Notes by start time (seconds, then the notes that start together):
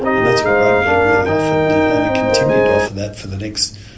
0.00 C4 D#4 G4 D#5
0.23 A#3
0.42 G#3 C5 F5
0.84 A#3 D4 A#4
1.25 D#3 D#4 G5
1.66 D#4
1.88 D4
2.07 C4 C5
2.29 A#3
2.48 G#3 G#5